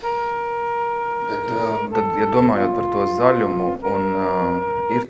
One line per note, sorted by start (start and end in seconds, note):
0.01 1.89 A#4
1.89 2.50 A4
2.50 3.77 F4
3.81 5.05 A#4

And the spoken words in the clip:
Bet, uh, tad, ja domājot par to zaļumu, un, uh, ir